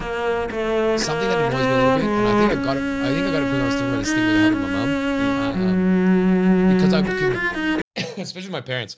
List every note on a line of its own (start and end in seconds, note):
0.00 0.49 A#3
0.51 1.01 A3
1.02 1.52 A#3
1.52 2.00 C4
2.00 2.50 G#3
2.52 4.03 C#4
4.03 4.52 D#4
4.52 5.53 C#4
5.54 7.05 F#3
7.07 7.32 F#4
7.33 7.54 F4
7.54 7.79 D#4